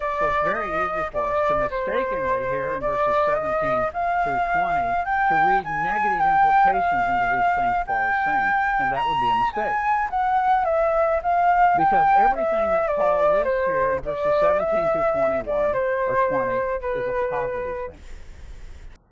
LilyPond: \new Staff \with { instrumentName = "flute" } { \time 4/4 \tempo 4 = 107 d''4 dis''4 d''4 c''4~ | c''4 d''4 dis''4 f''4~ | f''4 g''4 gis''4 g''4 | f''2 g''2 |
ais''4 gis''4 fis''4 e''4 | f''4 g''4 e''4 d''4 | c''4 d''4 e''4. d''8 | c''2 b'2 | }